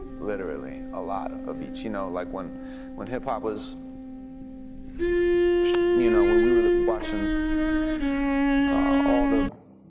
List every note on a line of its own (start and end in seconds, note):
0.00 5.00 C4
5.00 7.00 F4
7.01 8.00 D#4
8.00 9.49 C#4